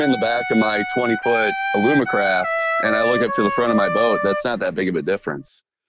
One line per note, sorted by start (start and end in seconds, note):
0.00 1.22 F#5
1.22 2.03 G5
2.04 2.43 F#5
2.43 2.84 E5
2.84 3.24 D5
3.26 3.66 C#5
3.66 4.47 D5